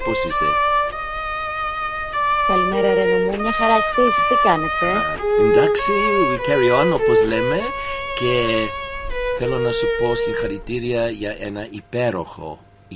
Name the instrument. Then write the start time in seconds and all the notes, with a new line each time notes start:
viola
0.00 C5
0.30 D5
0.91 D#5
2.13 D5
2.72 A#4
3.39 D#5
3.92 D5
4.55 D#5
5.18 G#4
5.77 C#5
6.37 B4
6.98 A4
7.31 B4
7.59 C#5
9.10 B4
9.41 A#4